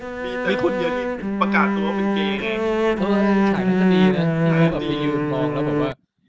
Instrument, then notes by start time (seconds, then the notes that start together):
cello
0.00 B3
1.21 G3
2.40 A3
2.97 G3
3.56 F#3
4.14 E3
4.72 D3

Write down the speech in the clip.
มีแต่มีคคุณนเดียวที่ประกาศตัวว่าเป็นเกย์ไงเออไอฉากนั้นก็ดีนะ ที่ฉากเขาแบบนั้นไปดียืนมองแล้วแบบว่า